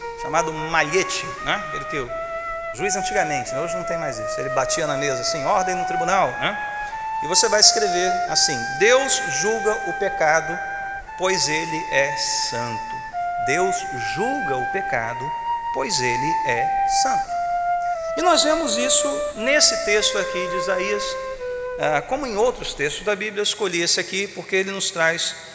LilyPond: \new Staff \with { instrumentName = "flute" } { \time 4/4 \tempo 4 = 87 ais'4 cis''4 dis''4 e''4 | fis''4 e''4 dis''4 e''4 | fis''4 gis''4 a''4 f''4 | g''1 |
a''2. f''4 | g''4.~ g''16 ais''4~ ais''16 a''4 | g''4 f''4 e''4 d''4 | e''4 c''2 b'4 | }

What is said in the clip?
chamado malhete, né? aquele que o juiz antigamente, né? hoje não tem mais isso, ele batia na mesa assim, ordem no tribunal, né? e você vai escrever assim: Deus julga o pecado, pois ele é santo. Deus julga o pecado, pois ele é santo. E nós vemos isso nesse texto aqui de Isaías ah, como em outros textos da Bíblia, escolhi esse aqui porque ele nos traz